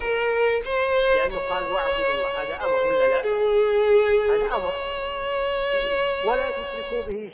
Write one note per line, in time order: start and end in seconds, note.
0.00 0.61 A#4
0.65 1.29 C5
1.30 2.59 C#5
2.60 3.22 C5
3.22 4.50 G#4
4.50 7.09 C#5